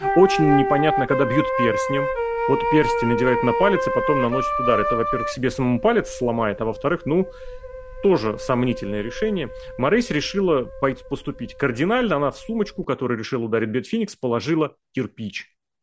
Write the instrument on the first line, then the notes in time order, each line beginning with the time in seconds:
flute
0.00 G4
1.08 C5
2.15 A#4
3.73 C5
4.30 D5
5.35 C5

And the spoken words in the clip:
Очень непонятно, когда бьют перстнем. Вот перстень надевают на палец и потом наносят удар. Это, во-первых, себе самому палец сломает, а во-вторых, ну, тоже сомнительное решение. Морейс решила поступить кардинально. Она в сумочку, которую решила ударить Бет Феникс, положила кирпич.